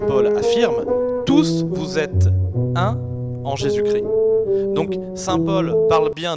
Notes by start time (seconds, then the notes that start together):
0.00 G#3
0.41 A#3
0.86 B3
1.27 E3
1.69 F#3
2.11 F#2
2.54 B2
3.59 G#3
4.03 A3
4.45 G3
4.86 F#3
5.28 E3
5.69 A3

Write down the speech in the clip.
Paul affirme Tous vous êtes un en Jésus-Christ. Donc Saint Paul parle bien